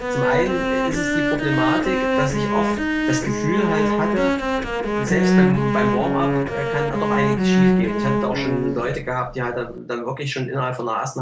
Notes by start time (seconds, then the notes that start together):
0.00 B3
0.46 C4
0.94 D4
1.38 D#4
1.83 C4
2.32 G#3
2.77 D#4
3.25 G#3
4.17 C#4
4.39 C4
4.63 A#3
4.84 G#3
5.09 F#3
5.55 G#3
6.01 C#3
6.47 A#3
6.93 G#3
7.37 F#3
7.86 G#3
8.32 C#3